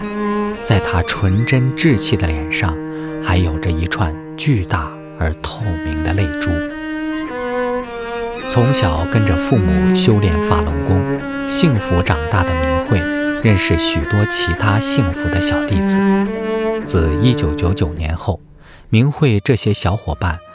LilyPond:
\new Staff \with { instrumentName = "cello" } { \time 4/4 \tempo 4 = 107 gis4 ais4 dis2~ | dis1~ | dis2 dis'4 d'4 | dis'4 b4 ais4 c'4 |
cis'4 fis4 gis4 cis4 | cis'4 c'8 ais8 c'4 d'4 | e'4 f'4 cis'4 d'4 | g4 a4 d2 | }